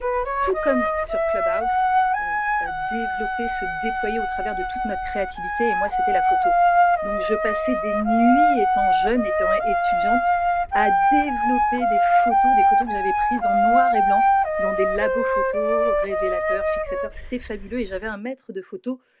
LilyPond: \new Staff \with { instrumentName = "flute" } { \time 4/4 \tempo 4 = 112 b'8 cis''8 dis''4 e''4 fis''4 | gis''4 fis''2.~ | fis''2 gis''4 fis''4 | f''4 dis''2 f''4 |
fis''4 dis''4 f''2 | g''4 gis''4 f''4 g''4 | gis''4 f''4 g''4 dis''4 | c''4 d''4 dis''4. cis''8 | }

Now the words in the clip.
tout comme sur Clubhouse, développer, se déployer au travers de toute notre créativité. Et moi, c'était la photo. Donc, je passais des nuits étant jeune, étant étudiante, à développer des photos, des photos que j'avais prises en noir et blanc dans des labos photos, révélateurs, fixateurs. C'était fabuleux et j'avais un maître de photos